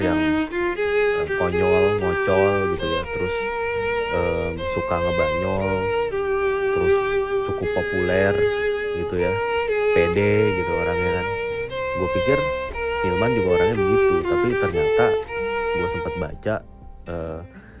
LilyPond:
\new Staff \with { instrumentName = "violin" } { \time 4/4 \tempo 4 = 118 dis'4 f'8 gis'4 g'8 gis'4 | g'4. c''8 ais'2~ | ais'4 c''2 ais'4 | g'2. gis'4~ |
gis'2 ais'4 gis'4 | ais'2. c''4~ | c''4 ais'4. a'8 g'4 | f'8 g'8 a'4 ais'2 | }